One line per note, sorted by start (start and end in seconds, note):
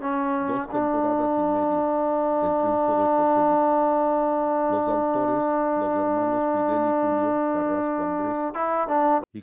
0.00 0.68 C#4
0.71 8.54 D4
8.54 8.88 E4
8.88 9.22 D4